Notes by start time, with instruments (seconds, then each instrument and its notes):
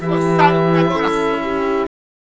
0.00 cello E3, saxophone E4, horn G4, oboe E5
0.92 cello C#4, horn A4
1.42 horn G4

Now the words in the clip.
forzar una adoración.